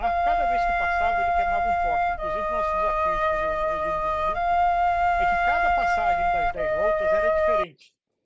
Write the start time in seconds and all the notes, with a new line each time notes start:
0.01 F5
2.17 D#5
4.34 F5
6.55 D#5